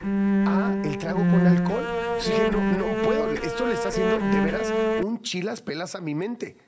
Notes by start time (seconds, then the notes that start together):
0.03 G3
1.14 F3
1.69 A#3
2.24 A3
2.53 G3
2.79 A3
3.38 A#3
3.93 A3
4.20 G3
4.51 A3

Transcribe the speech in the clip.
a el trago con alcohol. Entonces dije, no, no puedo. Esto le está haciendo de veras un chilas pelas a mi mente.